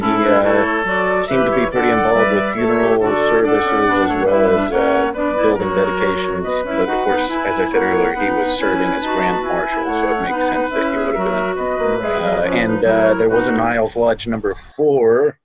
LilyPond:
<<
  \new Staff \with { instrumentName = "flute" } { \time 4/4 \tempo 4 = 140 a'8 b'8 cis''4 d''4 e''4 | fis''4 e''2 d''4 | fis''2 e''4 fis''4 | d''4 cis''2 dis''8 e''8 |
fis''4 gis''4 fis''2 | gis''4 a''4 gis''4 fis''4~ | fis''4 e''2 dis''4 | e''8 dis''8 cis''8 b'8 cis''4 b'4 | }
  \new Staff \with { instrumentName = "oboe" } { \time 4/4 e'4 a'2 b'8 cis''8 | d''2 cis''4 a'4 | d''4. cis''8 b'4 cis''4 | b'4 ais'2 b'4~ |
b'2 cis''4 b'4~ | b'2. cis''4 | b'2 ais'4 b'4~ | b'2 ais'4 fis'4 | }
  \new Staff \with { instrumentName = "clarinet" } { \time 4/4 cis'8 d'8 e'4 fis'4 g'4 | a'4 b'4 a'8 g'8 fis'4 | a'4 d'4 e'8 d'8 cis'4 | d'8 e'8 fis'2~ fis'8 e'8 |
fis'8 dis'8 e'2 dis'4 | e'4 fis'4. e'4~ e'16 cis'16 | dis'4 e'8 gis'8 fis'2 | gis'4 cis'8 dis'8 e'4 dis'4 | }
  \new Staff \with { instrumentName = "bassoon" } { \time 4/4 a,4 a4 fis4 e4 | d4 g4 a4 d4 | d'8 cis'8 b8 a8 g4 ais4 | b4 fis2 b8 cis'8 |
dis'8 b8 e'4 ais4 b4 | cis'4 dis'4 e'4 a4 | b4 cis'4 fis4 b8 ais8 | gis8 fis8 f4 fis4 b,4 | }
>>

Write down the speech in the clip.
He uh, seemed to be pretty involved with funeral services as well as uh, building dedications. But of course, as I said earlier, he was serving as Grand Marshal, so it makes sense that he would have been. Right. Uh, and uh, there was a Niles Lodge number four.